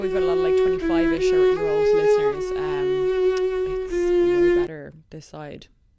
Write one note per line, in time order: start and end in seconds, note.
0.00 0.78 F#4
0.81 1.17 E4
1.17 1.56 F#4
1.56 2.33 G#4
2.33 3.89 F#4
3.90 4.67 F4